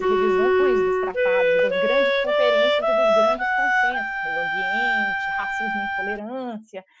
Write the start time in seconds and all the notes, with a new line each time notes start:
0.00 F#4
1.14 B4
1.70 C#5
2.26 D5
2.81 E5
3.38 F#5
3.92 G5